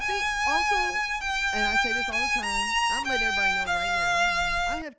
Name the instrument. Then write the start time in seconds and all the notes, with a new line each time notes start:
violin
0.00 G#5
1.20 G5
2.12 G#5
2.42 A#5
3.04 G5
3.66 F5